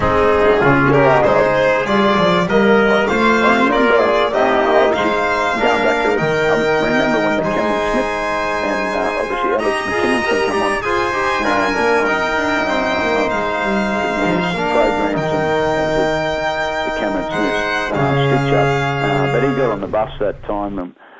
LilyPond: <<
  \new Staff \with { instrumentName = "violin" } { \time 4/4 \tempo 4 = 97 gis'4. ais'8 c''4 d''4 | dis''4 f''4 d''4 dis''4 | f''2 g''2 | gis''2.~ gis''8 ais''8~ |
ais''4. gis''2 g''8~ | g''4. f''2~ f''8~ | f''8 g''2.~ g''8 | fis''4 f''2. | }
  \new Staff \with { instrumentName = "trumpet" } { \time 4/4 dis'4 f'8 g'8 gis'2 | ais'4 c''4 ais'8 gis'8 g'4 | c''4 ais'2. | c''2.~ c''8 dis''8~ |
dis''4 d''8 c''4 ais'4.~ | ais'8 c''2. ais'8~ | ais'1 | c''4 gis'2. | }
  \new Staff \with { instrumentName = "trombone" } { \time 4/4 c'4 cis'4 dis'4 f'4 | ais4 f'2 dis'4~ | dis'4 d'4 dis'2~ | dis'2. f'8 g'8 |
gis'8 ais'8 g'8 gis'8 g'8 f'8 d'8 dis'8~ | dis'2.~ dis'8 d'8~ | d'8 dis'2.~ dis'8~ | dis'4 cis'2. | }
  \new Staff \with { instrumentName = "double bass" } { \time 4/4 gis4 cis4 gis4 g8 f8 | g4 a4 ais4 c'8 ais8 | gis4 ais4 dis2 | gis2.~ gis8 dis'8 |
f'8 g'8 dis'8 f'8 dis'8 d'8 ais8 dis'8 | d'8 c'8 ais8 gis8 g8 gis8 f8 ais8~ | ais8 dis2.~ dis8 | gis4 cis2. | }
>>